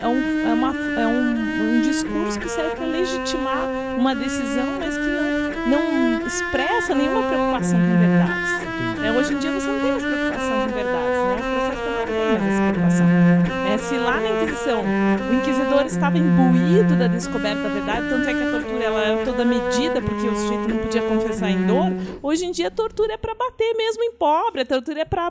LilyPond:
\new Staff \with { instrumentName = "cello" } { \time 4/4 \tempo 4 = 87 dis'4 d'4 dis'4 gis8 ais8 | c'2 cis'4 d'4 | e'4 f'4 c'4 f4 | f'8 e'8 d'8 cis'4 d'8 c'8 b8~ |
b8 c'8 ais8 a8 g8 f4 c'8 | ais8 a8 ais8 g8 c'4 f4~ | f4 cis'4 d'4 a4 | b4 gis4 a4 fis4 | }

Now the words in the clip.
É um, é uma, é um, um discurso que serve para legitimar uma decisão, mas que não, não expressa nenhuma preocupação com verdades. Entendi. É, hoje em dia você não tem mais preocupação com verdades, né? O processo penal não tem mais essa preocupação. É, se lá na Inquisição o inquisidor estava imbuído da descoberta da verdade, tanto é que a tortura ela era toda medida porque o sujeito não podia confessar em dor. Hoje em dia a tortura é para bater mesmo em pobre, a tortura é para